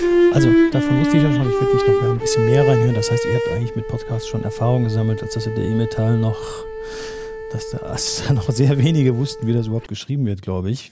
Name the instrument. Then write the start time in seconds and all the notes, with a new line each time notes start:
viola
0.00 F4
0.36 E4
0.72 D4
1.43 G4
2.20 A4
2.89 A#4
3.61 A4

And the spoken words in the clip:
Also, davon wusste ich ja schon, ich würde mich noch mehr ein bisschen mehr reinhören. Das heißt, ihr habt eigentlich mit Podcasts schon Erfahrung gesammelt, als das in der E-Metall noch, dass da noch sehr wenige wussten, wie das überhaupt geschrieben wird, glaube ich.